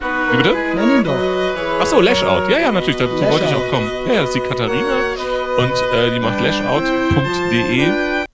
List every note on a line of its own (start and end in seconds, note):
0.00 0.26 B3
0.00 0.52 D#4
0.00 0.52 F#4
0.00 0.78 B4
0.26 0.52 A#3
0.52 1.04 G#3
0.52 1.05 E4
0.52 0.75 G#4
0.75 1.01 A#4
0.75 1.04 C#5
1.03 1.53 F#3
1.03 1.56 F#4
1.03 2.07 B4
1.03 1.55 D#5
1.53 2.05 E3
1.53 2.05 G#4
1.53 2.58 C#5
2.05 2.58 F#3
2.05 6.19 F#4
2.05 2.57 A#4
2.57 4.14 B2
2.57 4.64 B4
2.57 4.66 D#5
4.14 4.65 B3
4.65 5.16 A#3
4.65 5.18 C#5
4.65 5.15 F#5
5.15 6.20 B3
5.15 6.72 B4
5.15 6.19 D#5
6.19 6.72 G3
6.19 6.71 D4
6.19 7.23 G5
6.72 7.24 C4
6.72 7.23 E4
6.72 7.76 C5
7.23 7.75 F3
7.23 8.26 F4
7.23 7.75 A5
7.75 8.26 D4
7.75 8.26 B4
7.75 8.26 G5